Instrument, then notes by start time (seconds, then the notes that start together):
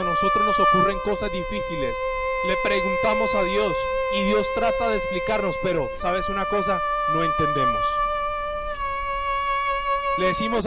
viola
0.00 D5
0.91 C5
5.99 D5
8.74 C#5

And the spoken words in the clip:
a nosotros nos ocurren cosas difíciles, le preguntamos a Dios y Dios trata de explicarnos, pero ¿sabes una cosa? No entendemos. Le decimos